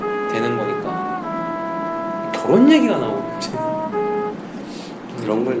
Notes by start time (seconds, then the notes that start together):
0.00 G#4
0.84 F#4
1.22 E4
3.52 D#4
3.92 G#4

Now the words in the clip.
되는 거니까. 결혼 얘기가 나오고 그런 걸 음.